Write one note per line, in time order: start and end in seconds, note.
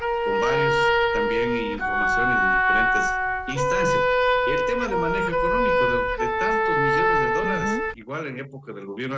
0.00 1.76 A#4
1.79 3.55 F#4
3.55 4.88 B4
4.89 5.31 A#4
5.31 6.18 B4
6.18 7.94 A4